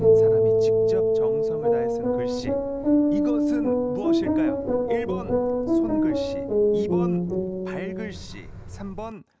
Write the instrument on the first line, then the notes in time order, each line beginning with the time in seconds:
tuba
0.00 A3
1.62 A#3
2.03 B3
2.46 C#4
2.83 D4
3.64 B3
4.03 E4
4.25 D#4
4.45 C#4
4.67 B3
4.87 A#3
5.06 F#3
5.29 B3
5.67 E4
5.88 D#4
6.09 C#4
6.48 G#3
6.88 F3
7.30 F#3